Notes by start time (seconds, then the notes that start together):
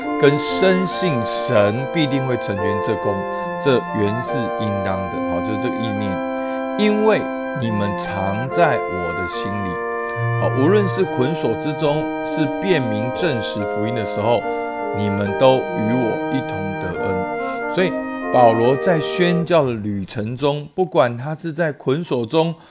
0.00 D4 F4 A4 F5
0.48 C4
0.87 A#3 D5 G5
1.72 E4 C5
2.55 A3 F4 A5
3.01 G3
3.41 F3
3.87 D5
4.05 E5
4.26 A#3 D5 G5
5.12 C4 C5
5.95 E4
7.63 F3 F4 A5
8.04 E4 G5
8.48 A3 F4 F5
9.32 A#3 A#4 D5
10.15 A#2
11.01 D#3 D#4 G5
11.91 D#4
12.29 D4
12.70 C4 C5
13.14 A#3
13.56 G#3 F5
14.37 A#3 D4 A#4
14.80 G#3
15.24 G3 D#4 G5
15.67 F3
16.08 D#3
16.93 A#3 D4 F5
17.37 C4
17.59 D4
17.77 C4 D#4 D#5
18.21 F4 A4
18.62 A#3 G4 A#4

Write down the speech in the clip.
跟深信神必定会成全这功，这原是应当的。好，就是这个意念，因为你们藏在我的心里。好，无论是捆锁之中，是辨明证实福音的时候，你们都与我一同得恩。所以。”保罗在宣教的旅程中，不管他是在捆锁中，